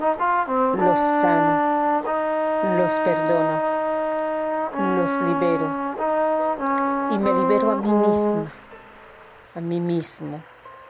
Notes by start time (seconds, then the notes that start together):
0.00 D#4
0.18 F4
0.46 C4
0.78 D4
2.05 D#4
4.72 C#4
5.97 D#4
6.58 C#4
7.20 C4
7.84 G#3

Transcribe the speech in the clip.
Los sano, los perdono, los libero y me libero a mí misma a mí mismo